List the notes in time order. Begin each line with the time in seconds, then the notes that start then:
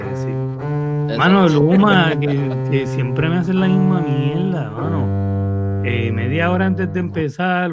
0.01 C3
0.61 D3
1.19 D#3
1.80 D3
2.37 C3
3.58 D3
4.79 G2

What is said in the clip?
decir. Mano, Luma, que, que, siempre me hacen la misma mierda, mano. Eh, media hora antes de empezar,